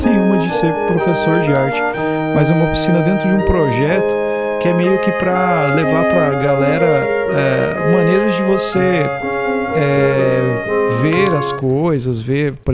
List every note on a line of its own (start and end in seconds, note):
0.00 0.48 C4
0.00 0.47 D#4
0.00 0.48 G#4
0.00 0.96 G#5
0.47 0.74 A#3
0.47 0.96 D4
0.47 3.86 A#4
0.74 0.97 G#3
0.96 1.21 G3
0.96 1.70 D#4
0.96 1.45 G5
1.21 1.44 G#3
1.44 1.93 A#3
1.44 1.93 F5
1.70 1.94 D4
1.93 3.39 D#3
1.93 4.84 D#4
1.93 3.38 G5
3.38 3.87 G3
3.38 3.86 A#5
3.86 5.30 G#3
3.86 5.31 C5
3.86 4.83 G#5
4.83 6.78 G#4
4.83 5.31 D#5
5.30 5.78 C#4
5.30 5.80 C#5
5.30 5.82 F5
5.81 6.30 C4
5.81 6.29 D#5
5.81 6.30 D#5
6.30 6.54 C#4
6.30 7.74 C#5
6.30 7.28 F5
6.54 6.77 C4
6.77 7.01 A#3
6.77 7.74 A#4
7.01 7.25 G#3
7.26 7.74 F#3
7.26 8.71 D#5
7.74 8.73 G#3
7.74 9.20 G#4
7.74 8.71 C5
8.71 9.22 C#3
8.71 9.19 C#5
8.71 10.16 F5
9.19 9.44 C#4
9.19 10.67 C#4
9.19 9.68 G#4
9.44 9.68 C4
9.68 9.92 A#3
9.68 10.66 A#4
9.95 10.15 G#3
10.15 10.64 F#3
10.15 11.14 D#5
10.65 11.14 G#3
10.65 11.10 C4
10.65 11.63 G#4
11.10 11.63 C#3
11.10 11.59 F4
11.10 11.64 C#5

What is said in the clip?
nenhuma de ser professor de arte, mas é uma oficina dentro de um projeto que é meio que para levar para a galera é, maneiras de você é, ver as coisas, ver, por